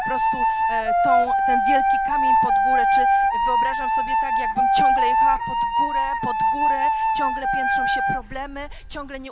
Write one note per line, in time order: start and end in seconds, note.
0.00 0.82 A5
0.84 1.25 F5
1.26 2.08 G5
2.08 2.48 A5
2.48 3.30 G5
3.30 3.71 A#5
3.71 4.53 A5
4.55 4.96 G5
4.96 5.37 A5
5.38 6.19 A#5
6.19 7.41 A5
7.41 8.23 G5